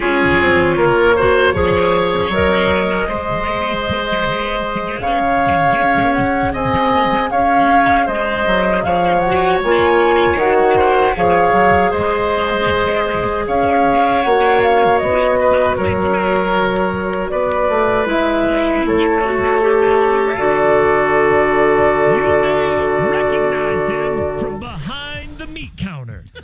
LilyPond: <<
  \new Staff \with { instrumentName = "flute" } { \time 4/4 \tempo 4 = 78 cis''2. dis''4~ | dis''2~ dis''8 f''4. | fis''8 gis''4 f''4 dis''4 f''8 | fis''8 gis''4 fis''4 f''4 dis''8~ |
dis''4. f''4 fis''8 f''8 dis''8~ | dis''8 cis''2 d''4 e''8~ | e''8 cis''2 d''4.~ | d''1 | }
  \new Staff \with { instrumentName = "oboe" } { \time 4/4 gis'4 ais'8 c''8 cis''2 | c''2~ c''8 cis''4.~ | cis''8 dis''4 cis''4 c''4 cis''8~ | cis''2 c''8 cis''4 c''8~ |
c''4. cis''2~ cis''8 | b'8 ais'2 b'4.~ | b'8 a'2.~ a'8~ | a'1 | }
  \new Staff \with { instrumentName = "clarinet" } { \time 4/4 f'4. fis'8 gis'4 ais'4 | gis'1~ | gis'1 | fis'8 f'4 fis'4 gis'4.~ |
gis'2~ gis'8 fis'4.~ | fis'2.~ fis'8 e'8~ | e'4 fis'8 g'4 fis'4.~ | fis'1 | }
  \new Staff \with { instrumentName = "bassoon" } { \time 4/4 cis'8 c'8 ais4 f4 fis4 | gis2~ gis8 cis4 cis'8~ | cis'8 c'4 cis'4 gis8 fis8 f8~ | f8 ais4 dis4 f8 fis8 gis8~ |
gis4. cis'4 ais4 b8~ | b8 fis2 b8 a8 gis8~ | gis8 a2 d4.~ | d1 | }
>>